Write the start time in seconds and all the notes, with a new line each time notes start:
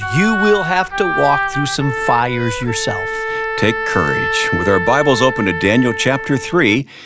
0.00 F#4
0.90 G4
1.78 A4
2.23 B4
2.66 A4